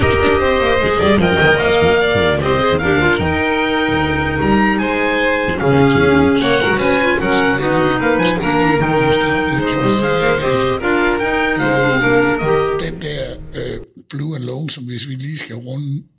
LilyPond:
<<
  \new Staff \with { instrumentName = "oboe" } { \time 4/4 \tempo 4 = 150 dis''2. g''4 | f''2 dis''4 f''4 | g''2. ais''4 | gis''2 f''2 |
fis''4 gis''4 fis''4 dis''4 | f''8 gis''8 ais''4 g''2 | dis''4 f''4 dis''4 f''4 | g''4 f''2 dis''4 | }
  \new Staff \with { instrumentName = "violin" } { \time 4/4 ais'4 c''4. d''8 dis''4~ | dis''4 d''4 c''4 ais'4~ | ais'1 | c''2 gis'2 |
cis''8 ais'8 b'4 ais'4 fis'4 | b'4 ais'2. | c''2. ais'4~ | ais'4 c''4 ais'2 | }
  \new Staff \with { instrumentName = "clarinet" } { \time 4/4 g'2 gis'4 ais'4~ | ais'2 g'8 gis'8 g'8 f'8 | dis'1~ | dis'2 cis'2~ |
cis'8 fis'4 f'8 cis'4 dis'4~ | dis'4 d'4 dis'2~ | dis'4 gis'4 g'4 f'4 | dis'4. d'16 c'16 d'4 g'4 | }
  \new Staff \with { instrumentName = "double bass" } { \time 4/4 dis'8 d'8 c'8 ais8 gis8 g8 f8 dis8 | ais2 c'4 d'4 | dis'2. g4 | gis2 cis4 cis'4 |
ais8 gis16 fis16 cis'4 fis4 b4 | ais8 f8 ais4 dis2 | gis8 g8 gis8 ais8 c'4 d'4 | dis'4 gis4 ais4 dis4 | }
>>